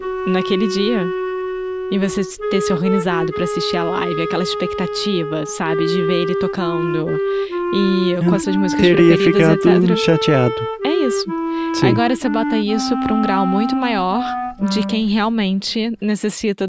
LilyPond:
\new Staff \with { instrumentName = "clarinet" } { \time 4/4 \tempo 4 = 128 fis'1~ | fis'4 gis'4 a'8 fis'8 gis'4~ | gis'1 | g'2 f'4 g'4 |
f'4. e'8 d'4 g'4~ | g'4 a'2 g'4 | e'2 d'4 c'4~ | c'2 b4 g4 | }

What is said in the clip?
naquele dia e você ter se organizado pra assistir a live, aquela expectativa, sabe, de ver ele tocando e Eu com as suas músicas teria preferidas, ficado etc. chateado. É isso. Sim. Agora você bota isso pra um grau muito maior de quem realmente necessita